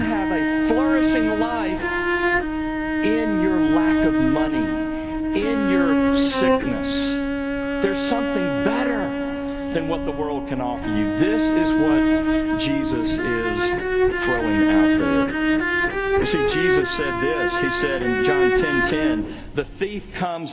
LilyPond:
\new Staff \with { instrumentName = "cello" } { \time 4/4 \tempo 4 = 100 dis'2. f'4 | dis'1~ | dis'4 cis'4. c'8 cis'4~ | cis'1~ |
cis'2 dis'2~ | dis'2 f'4 fis'8 f'8 | dis'4 cis'8 dis'8 f'8 g'8 gis'8 fis'8 | f'2 fis'4 f'8 dis'8 | }